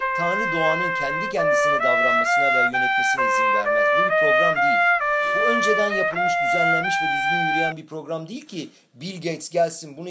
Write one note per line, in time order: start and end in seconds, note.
0.00 1.36 C5
1.37 1.79 D5
1.79 2.24 E5
2.24 2.70 F5
2.72 3.17 G5
3.17 3.63 C5
3.64 4.09 D5
4.09 4.54 D#5
4.55 4.99 F5
4.99 5.89 D5
5.89 6.12 D#5
6.14 6.83 F5
6.83 7.72 G5